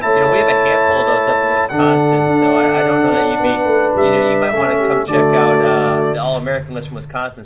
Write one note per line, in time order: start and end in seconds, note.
0.00 1.71 A3
0.00 1.68 E4
0.00 1.71 C#5
0.00 1.68 A5
1.68 2.26 D3
1.68 4.52 D4
1.68 3.39 A4
1.68 3.93 F#5
2.26 3.10 D4
3.11 3.39 C#4
3.39 3.65 B3
3.39 4.51 B4
3.65 3.93 A3
3.95 4.51 G3
3.95 5.07 E5
4.51 5.06 A3
4.51 5.07 C#4
4.51 4.78 A4
4.78 5.06 G4
5.06 6.18 D3
5.06 6.19 A3
5.06 6.21 F#4
5.06 6.19 D5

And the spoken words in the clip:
you know we have a handful of those up in Wisconsin. So I, I don't know that you'd be you know you might want to come check out uh, the All American list from Wisconsin.